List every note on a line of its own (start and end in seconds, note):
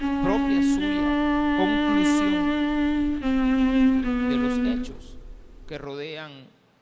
0.00 0.80 C#4
0.80 3.21 D4
3.21 4.02 C4
4.04 4.85 B3